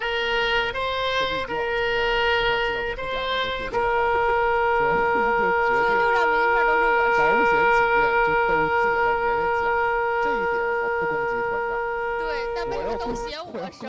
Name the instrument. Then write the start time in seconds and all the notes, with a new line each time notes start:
oboe
0.00 A#4
0.73 C5
1.48 A#4
2.97 C5
3.72 A#4